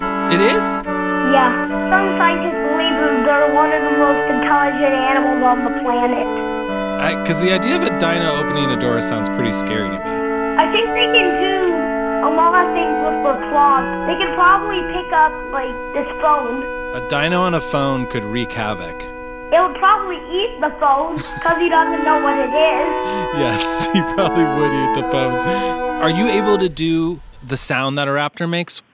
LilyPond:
<<
  \new Staff \with { instrumentName = "flute" } { \time 4/4 \tempo 4 = 72 a'4 d''4 e''2 | fis''1 | e''2 d''8 e''4.~ | e''4 fis''4 e''4 fis''4 |
gis''2 fis''2~ | fis''1~ | fis''4. gis''8 a''2 | gis''4 fis''8 a''8 fis''2 | }
  \new Staff \with { instrumentName = "oboe" } { \time 4/4 e'4 a'4 b'4 a'4~ | a'2. b'4~ | b'4 a'2 b'4 | a'2. b'4~ |
b'1~ | b'1~ | b'2 a'4 b'4~ | b'4 cis''4 b'4. a'8 | }
  \new Staff \with { instrumentName = "clarinet" } { \time 4/4 cis'4 d'2 cis'4 | d'1~ | d'4 cis'4 d'2 | cis'4 d'4 cis'4 dis'4 |
e'2 dis'2~ | dis'1~ | dis'2 e'4 fis'4 | e'2. dis'4 | }
  \new Staff \with { instrumentName = "bassoon" } { \time 4/4 g4 fis4 g4 a4 | d2 d'8 cis'8 b8 a8 | g2 fis4 g4 | a4 d4 a2 |
gis8 fis8 e4 b2~ | b1~ | b2 cis'4 dis'4 | e'4 a4 b2 | }
>>